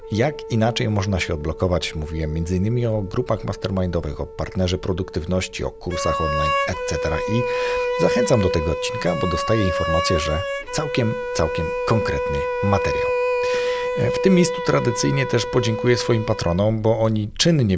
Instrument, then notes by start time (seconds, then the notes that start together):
violin
0.00 A4
5.90 C#5
6.72 B4
9.05 C#5
10.67 B4